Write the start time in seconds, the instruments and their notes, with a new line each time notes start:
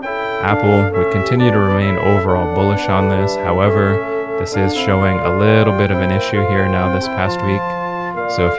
0.00 tuba C#4, trombone E4, horn A4, trumpet G5
0.47 tuba D4, trombone D4, trumpet F5
0.90 tuba A3, trombone C#4, trumpet E5
1.17 horn G4
1.37 tuba B3, trombone D4, horn F#4, trumpet D5
1.59 horn B4
1.80 tuba C#4, trombone E4, horn A4, trumpet E5
2.26 trombone D4, tuba D4, trumpet F#5
2.50 tuba C#4
2.70 tuba B3, horn B4
2.95 tuba A3
3.16 tuba G3, trumpet E5
3.60 tuba A3, trombone C#4, horn A4
4.51 tuba D4, trombone D4, trumpet F5
4.75 tuba C4, trombone E4
4.98 tuba A#3, trombone F4, horn D5
5.20 tuba A3
5.42 tuba A#3, trumpet G5
5.66 tuba G3
5.88 tuba C4, trombone E4, horn C5
6.11 tuba A#3
6.31 tuba A3, trombone F4, trumpet F5
6.56 tuba A#3, trumpet G5
6.79 tuba C4
7.02 trombone E4
7.23 tuba F3, trombone F4, trumpet A5
8.14 tuba A#3, horn D5, trumpet F5
8.37 tuba A3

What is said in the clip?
Apple, we continue to remain overall bullish on this. However, this is showing a little bit of an issue here now this past week. So if